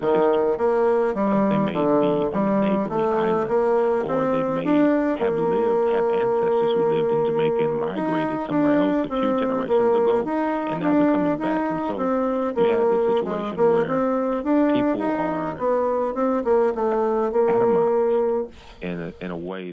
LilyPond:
\new Staff \with { instrumentName = "bassoon" } { \time 4/4 \tempo 4 = 104 dis4 ais4 g4 d4 | g4 a4 ais4 c'4 | d'4 ais2.~ | ais4.~ ais16 dis'4 d'4 c'16~ |
c'8. ais4 dis'4 d'4 dis'16~ | dis'8. c'4 ais4~ ais16 gis8 ais8 | c'4 d'4 dis'4 b4 | c'8 ais8 a4 ais2 | }